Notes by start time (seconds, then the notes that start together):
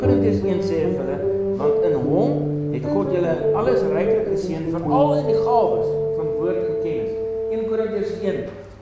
0.01 G2
0.40 G3
0.83 F#3
1.21 G3
1.60 A3
2.01 D3
2.83 D4
3.04 C#4
3.23 B3
3.40 A3
3.64 G3
4.03 A3
4.25 G3
4.42 F#3
4.63 E3
4.84 D3
5.23 A3